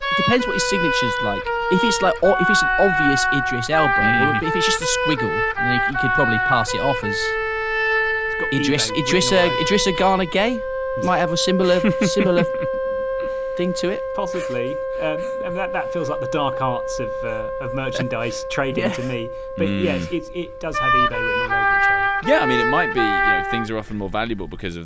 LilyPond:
\new Staff \with { instrumentName = "oboe" } { \time 4/4 \tempo 4 = 81 cis''8 b'4. ais'4 fis'4~ | fis'4 g'4 a'8 b'8 a'8 g'8 | fis'4 b'8 a'2~ a'8 | b'2 c''2~ |
c''1~ | c''1~ | c''1 | d''8 b'8 g'4 a'4 g'4 | }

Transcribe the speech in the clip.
It depends what his signature's like. If it's like, o- if it's an obvious Idris Elba, or Mm. if it's just a squiggle, and then he, he could probably pass it off as It's got Idris eBay written Idrissa all. Idrissa Gana Gueye. Might have a similar similar thing to it. Possibly, um, and that that feels like the dark arts of uh, of merchandise trading Yeah. to me. But Mm. yes, it it does have eBay written all over it, Charlie. Yeah, I mean, it might be, you know, things are often more valuable because of